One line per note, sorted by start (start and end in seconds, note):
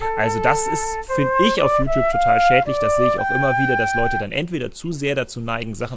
0.00 1.05 A4
1.08 1.56 C5
1.56 1.83 D5
1.86 2.12 E5
2.12 2.65 F5
2.65 3.17 D5
3.17 4.23 G5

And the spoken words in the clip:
Also das ist, finde ich, auf YouTube total schädlich. Das sehe ich auch immer wieder, dass Leute dann entweder zu sehr dazu neigen, Sachen